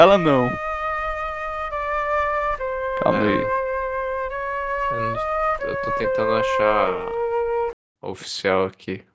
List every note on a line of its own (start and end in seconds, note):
0.00 1.71 D#5
1.71 2.56 D5
2.58 4.30 C5
4.30 5.14 C#5
5.14 5.57 D#5
5.59 6.02 C#5
6.02 6.85 C5
6.85 7.71 A#4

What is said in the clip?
ela não. Calma É, aí. eu não- Eu, não, tô tentando achar a oficial aqui.